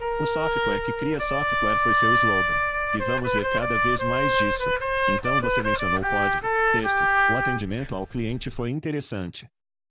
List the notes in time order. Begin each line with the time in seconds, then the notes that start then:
0.00 A#4
1.18 D5
2.99 C5
3.24 B4
3.42 C5
3.61 D5
3.98 C5
4.59 B4
4.80 C5
5.24 D5
5.42 B4
5.64 C5
5.78 D5
6.01 G4
6.42 A4
6.83 G4